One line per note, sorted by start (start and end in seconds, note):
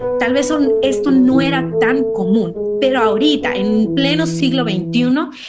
0.00 0.63 B3
0.63 0.82 A3
0.82 1.04 G#3
1.06 1.27 F#3
1.31 1.71 E3
1.71 2.54 A3
2.54 2.97 G#3
2.97 3.39 A3
3.42 3.83 B3
3.83 5.10 E3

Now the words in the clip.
tal vez esto no era tan común, pero ahorita, en pleno siglo XXI,